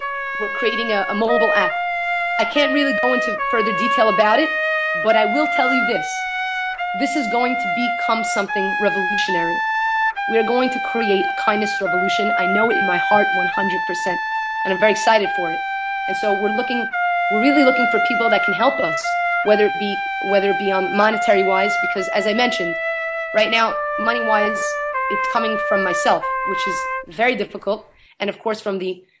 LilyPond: \new Staff \with { instrumentName = "trumpet" } { \time 4/4 \tempo 4 = 71 cis''4. dis''8 f''4 dis''4 | cis''4 dis''4 f''4 fis''4 | f''2 gis''4 a''4 | g''2 f''4 g''4 |
a''2 g''2 | f''2 e''8 f''8 g''4~ | g''4 f''4 e''2 | d''4. c''8 d''4 c''4 | }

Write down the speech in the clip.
we're creating a, a mobile app. I can't really go into further detail about it, but I will tell you this: this is going to become something revolutionary. We are going to create a kindness revolution. I know it in my heart 100%, and I'm very excited for it. And so we're looking, we're really looking for people that can help us, whether it be whether it be on monetary wise, because as I mentioned, Right now, money wise, it's coming from myself, which is very difficult. And of course, from the